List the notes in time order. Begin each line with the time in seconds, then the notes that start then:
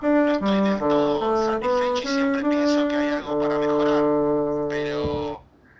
0.02 D4
0.40 G3
0.79 D3
1.19 A3
1.61 B3
2.03 C#4
2.41 D4
3.25 D3